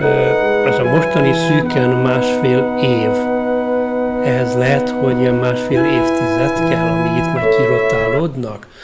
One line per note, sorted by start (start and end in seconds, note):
0.00 0.41 A3
0.00 0.82 D#4
0.00 7.39 B4
0.00 0.82 F#5
0.41 0.82 G#3
0.82 1.21 F#3
0.82 1.65 E4
0.82 1.64 G#5
1.21 1.60 E3
1.60 5.71 B3
1.60 5.75 D#4
1.60 5.74 F#5
5.72 6.54 E4
5.72 8.21 E4
5.72 7.36 G#5
6.55 7.38 E3
7.36 8.21 A3
7.36 8.21 C#5
7.36 8.18 E5